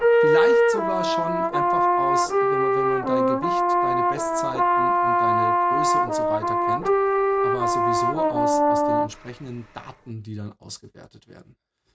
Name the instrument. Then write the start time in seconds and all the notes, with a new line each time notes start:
trombone
0.00 A#4
0.76 E4
1.52 F4
2.29 G4
3.03 C4
3.41 F4
4.16 E4
4.56 F4
6.08 D#4
6.41 F4
6.84 G4
7.59 F4
8.15 D#4
8.33 D4